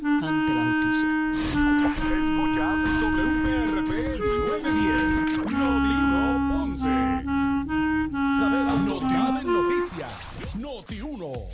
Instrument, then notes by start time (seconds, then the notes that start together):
clarinet
0.00 D4
0.22 D#4
1.50 D4
1.97 D#4
4.17 G#4
4.60 D#4
5.48 C#4
6.77 C4
7.22 C#4
7.65 D#4
8.09 C#4
8.97 C4
9.43 F4